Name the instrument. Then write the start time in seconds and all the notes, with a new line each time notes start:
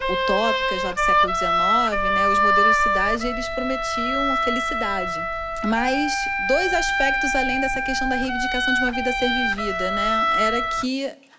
oboe
0.00 C5
0.96 D5
1.27 E5
1.91 D5
3.19 E5
5.74 G5
8.28 F#5
8.92 G5
9.56 E5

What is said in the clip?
utópicas lá do século XIX. Né, os modelos de cidade eles prometiam felicidade. Mas dois aspectos além dessa questão da reivindicação de uma vida a ser vivida, né, era que